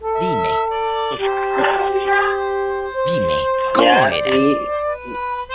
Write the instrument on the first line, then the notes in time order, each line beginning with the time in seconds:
saxophone
0.00 A4
1.15 G4
2.92 C5
4.08 D5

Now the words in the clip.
Dime. Dime, ¿cómo eras?